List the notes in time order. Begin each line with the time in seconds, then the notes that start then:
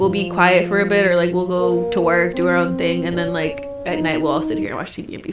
0.02 F3
1.57 A#3
2.32 C4
3.12 C#4
3.90 D#4